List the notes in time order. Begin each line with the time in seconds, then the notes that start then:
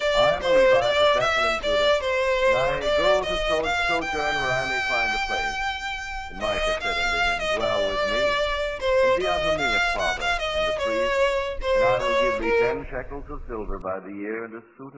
0.00 D5
0.41 C5
0.81 D5
1.20 E5
1.63 D5
2.00 C5
2.81 D5
3.23 D#5
3.63 F5
4.01 G5
6.39 D#5
6.80 F5
7.39 D#5
7.59 D5
8.80 C5
9.20 D#5
9.58 F5
9.99 F#5
10.20 F5
10.38 D#5
10.78 C#5
11.61 C5
11.99 C#5
12.42 A#4